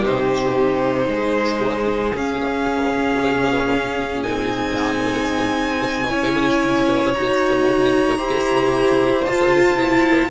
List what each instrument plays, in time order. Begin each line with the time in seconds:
0.00 cello C3, viola D#4, violin G4 C5
1.07 cello G#3, violin G#4
2.14 cello C#4, viola C#4, violin F5
4.23 viola D#4, violin G#5
4.29 cello C4
6.09 cello C#4, viola E4, violin C#5
7.13 cello D#4, viola F#4, violin A#5
8.18 cello E4, viola G4, violin C5
9.25 viola F4, cello F4, violin A5
9.76 viola E4